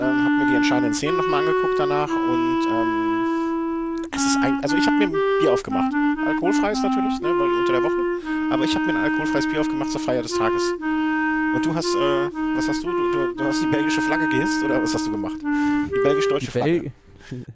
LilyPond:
\new Staff \with { instrumentName = "clarinet" } { \time 4/4 \tempo 4 = 117 d'2 fis'2 | e'1 | cis'4 d'4 g'4 c'8 d'8 | dis'8 d'8 c'4 f'2 |
dis'1 | f'4 dis'2 f'4 | dis'4 f'4 dis'2~ | dis'2 d'4 g'4 | }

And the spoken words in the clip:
habe mir die entscheidenden Szenen nochmal angeguckt danach und ähm, es ist eigentlich, also ich habe mir ein Bier aufgemacht. Alkoholfreies natürlich, ne, weil unter der Woche. Aber ich habe mir ein alkoholfreies Bier aufgemacht zur Feier des Tages. Und du hast, äh, was hast du? du? Du, du hast die belgische Flagge gehisst oder was hast du gemacht? Die belgisch-deutsche Flagge.